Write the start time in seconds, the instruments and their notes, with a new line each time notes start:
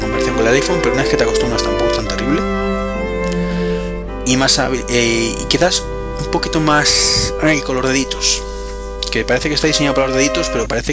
0.00 cello C4, viola E4, violin G4 C5
0.50 cello B3
1.00 cello A3, violin A4
1.51 viola F4, violin B4 D5
2.00 cello G3, viola G4, violin C5 E5
3.00 cello F3, viola A4, violin D5
4.06 cello G3, viola G4, violin B4
9.65 cello C4, violin C5 D#5